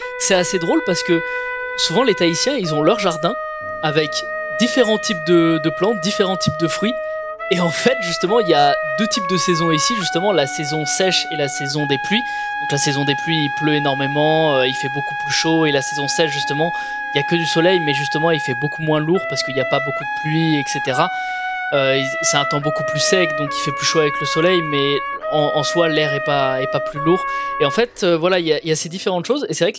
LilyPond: \new Staff \with { instrumentName = "trumpet" } { \time 4/4 \tempo 4 = 69 b'2. dis''4~ | dis''1~ | dis''8 e''4 dis''4 cis''4 fis''8~ | fis''4. gis''2~ gis''8~ |
gis''1~ | gis''2 e''4 gis''4 | fis''4 e''4 dis''4 cis''4~ | cis''4 dis''2 cis''4 | }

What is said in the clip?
c'est assez drôle parce que souvent les Tahitiens, ils ont leur jardin avec différents types de, plantes, différents types de fruits. Et en fait, justement, il y a deux types de saisons ici, justement, la saison sèche et la saison des pluies. Donc la saison des pluies, il pleut énormément, euh, il fait beaucoup plus chaud, et la saison sèche, justement, il y a que du soleil, mais justement, il fait beaucoup moins lourd parce qu'il n'y a pas beaucoup de pluie, etc. Euh, c'est un temps beaucoup plus sec, donc il fait plus chaud avec le soleil, mais en, soi l'air est pas est pas plus lourd et en fait euh, voilà il y a, ces différentes choses et c'est vrai que